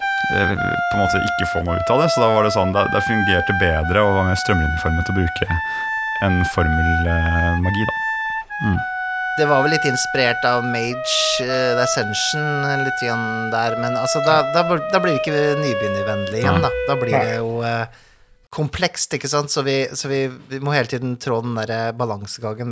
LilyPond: \new Staff \with { instrumentName = "clarinet" } { \time 4/4 \tempo 4 = 110 g''4 f''2 e''4~ | e''4 g''2 fis''4~ | fis''2 a''4. g''8 | fis''4 gis''4 a''4. gis''8 |
fis''1 | dis''4 e''4 fis''2~ | fis''4 e''2 dis''4 | cis''2 b'2 | }